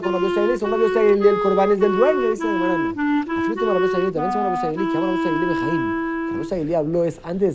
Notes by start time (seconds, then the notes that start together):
0.00 F4
0.61 F#4
1.18 G#4
1.78 F#4
2.37 E4
2.94 D4
3.26 E4
3.54 F#4
4.13 B3
4.74 E4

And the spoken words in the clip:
con Rabbi Saili. Según Rabbi Saili, el corbán es del dueño. Dice la Gemara, no. A última Rabbi Saili, también según Rabbi Saili, que llama Rabbi Saili Mejaim. Rabbi Saili habló es antes de